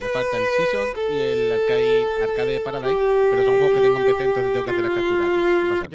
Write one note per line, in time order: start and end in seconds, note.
0.00 0.94 B4
0.95 2.83 A4
2.83 4.67 G4
4.67 5.85 F4